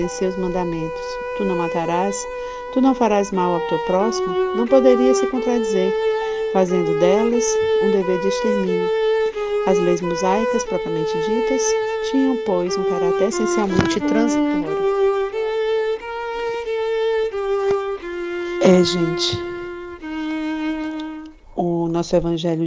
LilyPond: \new Staff \with { instrumentName = "violin" } { \time 4/4 \tempo 4 = 90 b'1~ | b'4 ais'4 fis'4 g'4 | a'2 gis'4 a'4 | b'4 a'4 gis'4 b'4 |
a'2. g'4 | f'8 e'8 d'4 g'4 a'4 | ais'4 a'4 g'4 f'4~ | f'2 dis'2 | }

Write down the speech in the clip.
em seus mandamentos: Tu não matarás, tu não farás mal ao teu próximo, não poderia se contradizer, fazendo delas um dever de extermínio. As leis mosaicas, propriamente ditas, tinham, pois, um caráter essencialmente transitório. É, gente, o nosso evangelho